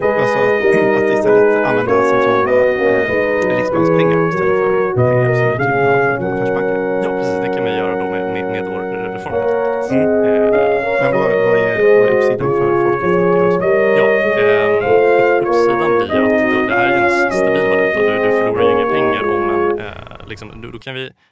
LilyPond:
<<
  \new Staff \with { instrumentName = "trumpet" } { \time 4/4 \tempo 4 = 97 dis''2 b'4 cis''4 | dis''2 cis''2 | dis''4 f''4 fis''2~ | fis''1~ |
fis''4 f''4 dis''2 | cis''2 dis''2 | f''4 cis''4 dis''4 f''4 | dis''2 cis''2 | }
  \new Staff \with { instrumentName = "horn" } { \time 4/4 b'4 ais'4 gis'4 fis'4~ | fis'4 b'2 ais'4 | b'8 ais'8 gis'4 ais'2~ | ais'2. cis''4 |
dis''4. cis''4. c''4 | gis'4 cis''2. | c''4 ais'4 gis'8 fis'8 f'4 | ais'4 gis'4. g'8 gis'4 | }
  \new Staff \with { instrumentName = "horn" } { \time 4/4 gis'4 dis'2 cis'4 | b8 cis'8 dis'4 gis'4 fis'4~ | fis'4 cis'2.~ | cis'2. ais'4 |
gis'4. ais'16 b'16 ais'4 gis'8 fis'8 | f'4 gis'4 ais'4 gis'4 | f'2 dis'4 cis'4~ | cis'4 c'4 cis'8 dis'8 f'4 | }
  \new Staff \with { instrumentName = "tuba" } { \time 4/4 gis4 g4 gis4 ais4 | b8 ais8 gis8 fis8 e4 fis4 | b,4 cis4 fis2~ | fis2. ais4 |
c'4 cis'4 fis4 gis4 | cis4 f4 g4 gis4 | a4 ais4 c'4 cis'4 | fis4 gis4 ais4 gis4 | }
>>